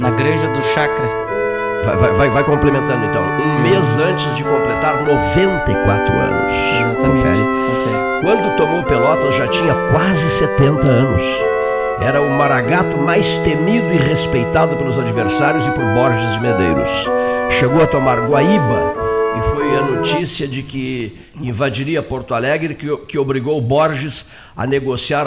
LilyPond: <<
  \new Staff \with { instrumentName = "trumpet" } { \time 4/4 \tempo 4 = 95 cis''2 b'4 cis''4 | d''2. e''4 | fis''4 g''4 f''4 e''4~ | e''8 f''8 g''4 f''8 e''8 d''4~ |
d''4 e''2 dis''4 | e''1 | fis''4 g''4 fis''8 e''8 d''4 | e''4 d''4 cis''4 b'4 | }
  \new Staff \with { instrumentName = "horn" } { \time 4/4 a'2 b'4 a'4~ | a'1~ | a'4 g'2.~ | g'2 c''2 |
b'4 c''2 b'4~ | b'1~ | b'2 cis''4 b'4~ | b'8 a'4 gis'8 a'4. gis'8 | }
  \new Staff \with { instrumentName = "trombone" } { \time 4/4 e'1 | fis'2. cis'4 | d'2. c'4~ | c'4 d'4 c'4 a'4 |
g'2 fis'2 | gis'1 | fis'4 e'4 cis'4 fis'4 | e'4 d'4 e'4 f'8 e'16 d'16 | }
  \new Staff \with { instrumentName = "tuba" } { \time 4/4 a,4 a4 gis4 a4 | d2. a4 | d'4 b2 c'4~ | c'4 b4 a8 g8 f4 |
g4 c'4 a4 b4 | e1 | dis'4 e'4 ais4 b4 | cis'4 b4 a4 d8 e8 | }
>>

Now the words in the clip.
Na granja do Chacra. Vai, vai, vai, complementando então. Um mês antes de completar 94 anos. Exatamente. Confere. Confere. Quando tomou Pelotas já tinha quase 70 anos. Era o maragato mais temido e respeitado pelos adversários e por Borges de Medeiros. Chegou a tomar Guaíba e foi a notícia de que invadiria Porto Alegre, que, que obrigou Borges a negociar